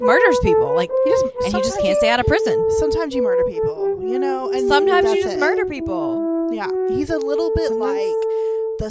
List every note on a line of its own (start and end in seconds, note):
0.01 0.44 B4
0.44 0.66 A4
0.66 0.88 B4
0.89 1.34 C5
1.35 1.52 B4
1.52 1.74 C5
1.76 2.20 D5
2.20 3.08 A4
3.11 3.53 B4
3.53 3.75 A4
3.76 3.96 G4
3.96 4.40 F#4
4.41 5.28 G4
5.28 5.72 F#4
5.76 6.61 E4
6.61 7.05 F#4
7.08 8.84 A4